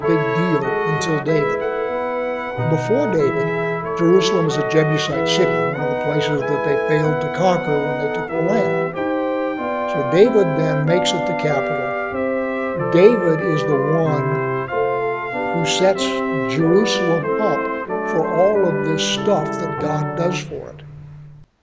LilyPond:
<<
  \new Staff \with { instrumentName = "trumpet" } { \time 4/4 \tempo 4 = 94 cis''4 dis''4 e''8 fis''4.~ | fis''4 e''4 cis''4 dis''4 | e''4 fis''4 gis''4 fis''4~ | fis''4 e''4 g''2~ |
g''4 f''2 e''4 | d''2 c''4 f''4~ | f''4 e''4 d''4 c''4 | d''8 c''8 b'4 a'2 | }
  \new Staff \with { instrumentName = "horn" } { \time 4/4 a'2 b'2~ | b'8 a'8 gis'4 a'2 | gis'4 b'2~ b'8 c''8 | b'8 a'8 g'4 c''4 d''4 |
c''4 d''2 c''4~ | c''4 b'4 g'4 c''8 a'8 | g'2~ g'8 f'8 e'4 | d'2 e'4 d'4 | }
  \new Staff \with { instrumentName = "trombone" } { \time 4/4 e'4 fis'4 e'2 | dis'4 e'2 fis'4 | b4 dis'4 e'2 | dis'4 b4 g'4 f'4 |
e'4 d'4 g'2 | a'4 g'8 f'8 e'4 f'4 | d'4 c'4 b4 c'4 | a4 g2 fis4 | }
  \new Staff \with { instrumentName = "tuba" } { \time 4/4 a4 gis8 fis8 gis8 a8 b4 | b,4 e4 a4 fis4 | e4 b8 a8 gis8 a8 b4~ | b4 e4 dis'4 b4 |
c'4 b2 c'4 | f4 g4 c4 a4 | b4 c'4 g4 a4 | fis4 g4 cis4 d4 | }
>>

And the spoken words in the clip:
big deal until David. Before David, Jerusalem is a Jebusite city, one of the places that they failed to conquer when they took the land. So David then makes it the capital. David is the one who sets Jerusalem up for all of this stuff that God does for it.